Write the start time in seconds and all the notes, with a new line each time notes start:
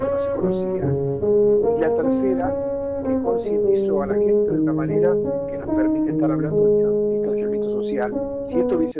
0.00 C#4
0.41 F#3
0.82 C#3
1.20 G#3
1.62 A#3
2.02 C4
2.43 C#4
3.04 C4
3.24 A#3
3.44 G#3
3.63 G3
4.08 G#3
4.47 D#3
4.88 G#3
5.24 C#4
5.67 D#4
6.08 D#3
6.50 G#3
8.12 C#4
8.52 B3